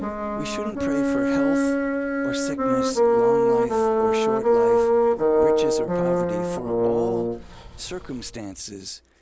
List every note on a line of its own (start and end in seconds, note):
0.00 0.73 G#3
0.74 2.56 C#4
2.56 2.93 C4
2.94 3.68 A#3
3.68 4.41 A3
4.42 5.15 A#3
5.18 5.86 D#3
5.86 6.60 F3
6.63 7.36 A#2